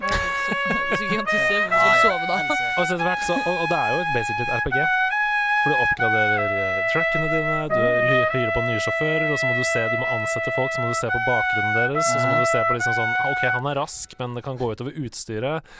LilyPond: \new Staff \with { instrumentName = "trumpet" } { \time 4/4 \tempo 4 = 141 cis''2. dis''4 | e''4 fis''2 gis''4~ | gis''2. fis''4 | gis''2 fis''4 e''4~ |
e''2 dis''4. e''8~ | e''1~ | e''2 fis''2 | e''2 fis''2 | }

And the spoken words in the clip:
Ja, Hvis du ikke kan tisse, hvorfor skal du sove da? Og, så etter hvert så, og, og det er jo et basically et RPG. For du oppgraderer trackene truckene dine, du Oh. hyrer på nye sjåfører, og så må du se Du må ansette folk, så må du se på bakgrunnen deres, og så må du se på liksom sånn Ok, han er rask, men det kan gå utover utstyret.